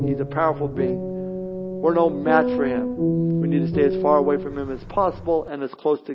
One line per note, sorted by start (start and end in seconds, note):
0.00 0.75 C#3
0.76 2.25 F#3
2.25 2.97 B3
2.97 3.72 E3
3.72 4.47 F#3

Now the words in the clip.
He's a powerful being. We're no match for him. We need to stay as far away from him as possible and as close to